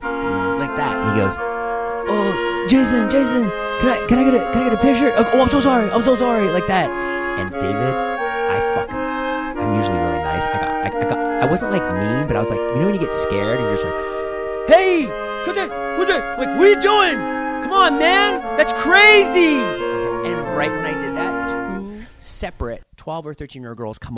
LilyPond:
<<
  \new Staff \with { instrumentName = "flute" } { \time 4/4 \tempo 4 = 88 ais'4 c''4 cis''2 | dis''2 f''2 | dis''2 cis''4 f''4 | g''4 gis''4 f''4 g''4 |
f''4 dis''4 d''4 dis''4~ | dis''2. f''4~ | f''8 fis''8 gis''4 fis''4 f''4~ | f''8 dis''8 cis''4 c''8 ais'4. | }
  \new Staff \with { instrumentName = "oboe" } { \time 4/4 f'2. ais'4 | gis'8 ais'8 c''4 cis''2~ | cis''4 c''4 gis'4 cis''4~ | cis''4 c''4 ais'2~ |
ais'8 gis'8 fis'8 gis'8 ais'2~ | ais'2 c''4 cis''4 | gis'2 ais'8 c''8 cis''4 | c''4. ais'8 a'4 f'4 | }
  \new Staff \with { instrumentName = "clarinet" } { \time 4/4 cis'4 c'4 ais4 f'4 | dis'4 gis'2 ais'4~ | ais'4 gis'4 f'4 gis'4 | ais'4 dis'4 f'4 dis'4 |
d'4 dis'4 f'4 g'4~ | g'2 gis'2 | cis'4 dis'4 cis'4 ais4 | c'8 f'4. dis'8 cis'4. | }
  \new Staff \with { instrumentName = "bassoon" } { \time 4/4 ais4 a4 ais2 | c'4 gis4 cis'8 c'8 ais8 gis8 | fis4 gis4 cis4 cis'8 c'8 | ais4 c'4 d'4 dis'4 |
ais4 b4 ais4 dis4~ | dis2 gis4 cis4 | cis'4 c'4 ais4 a4~ | a4 ais4 f4 ais,4 | }
>>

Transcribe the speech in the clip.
Yeah. like that, and he goes, "Oh, Jason, Jason, can I can I get a can I get a picture? Oh, oh, I'm so sorry, I'm so sorry," like that. And David, I fucking, I'm usually really nice. I got, I, I got, I wasn't like mean, but I was like, you know, when you get scared, you're just like, "Hey, could I, would I, I'm like, what are you doing? Come on, man, that's crazy." Oh, no. And right when I did that, two separate 12 or 13 year old girls come